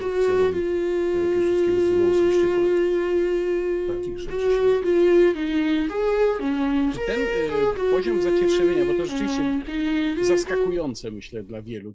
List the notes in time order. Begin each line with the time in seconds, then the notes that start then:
0.00 F#4
0.52 F4
4.29 F#4
4.83 F4
5.34 D#4
5.89 G#4
6.39 C#4
6.96 A#4
7.49 G#4
7.76 F#4
8.03 F4
9.08 C#4
9.67 D#4
10.16 F4
10.47 F#4